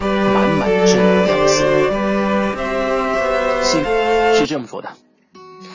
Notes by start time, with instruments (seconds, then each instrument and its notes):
0.00 cello G3, viola G4, violin B4 D5
0.64 cello F#3, violin A4, viola A4
0.96 violin B4
1.25 cello D3, viola G4, violin C5
1.60 viola F#4
1.89 cello G3, viola G4, violin B4
2.54 cello C4, violin C5 E5
3.18 cello B3
3.83 cello A3, viola A4, violin F5